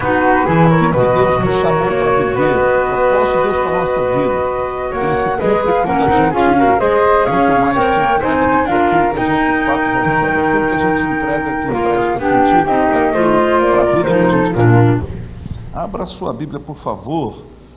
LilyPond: <<
  \new Staff \with { instrumentName = "flute" } { \time 4/4 \tempo 4 = 128 b'4. cis''8 dis''4 cis''4~ | cis''4 dis''2.~ | dis''2~ dis''8 fis''4 dis''8 | f''8 fis''4 f''4 dis''4 f''8~ |
f''8 g''4 gis''4 f''4 g''8~ | g''1~ | g''4 f''4 g''4 dis''4~ | dis''4 d''4 c''4 ais'4 | }
  \new Staff \with { instrumentName = "flute" } { \time 4/4 fis'4 gis'8 ais'8 b'4 ais'4 | cis''4 b'2.~ | b'2~ b'8 cis''4 b'8~ | b'8 ais'4 gis'8 ais'8 c''4 cis''8~ |
cis''4. c''4 ais'4.~ | ais'1~ | ais'4. gis'8 g'2 | c''4. ais'4 a'8 f'4 | }
  \new Staff \with { instrumentName = "clarinet" } { \time 4/4 dis'4 e'4 fis'2~ | fis'1~ | fis'2.~ fis'8 gis'8~ | gis'8 cis'8 dis'8 f'8 fis'8 gis'4.~ |
gis'8 ais'4 dis'4 f'4 dis'8~ | dis'1~ | dis'4 f'4 d'4 dis'4 | f'2 dis'4 d'4 | }
  \new Staff \with { instrumentName = "double bass" } { \time 4/4 b4 e4 b,4 fis4 | ais4 b2.~ | b2~ b8 ais4 gis8~ | gis8 ais8 c'8 cis'4 gis4 cis'8~ |
cis'8 c'8 ais8 c'4 d'4 dis'8~ | dis'4. dis2~ dis8~ | dis4 ais4 b4 c'8 ais8 | a4 ais4 f4 ais,4 | }
>>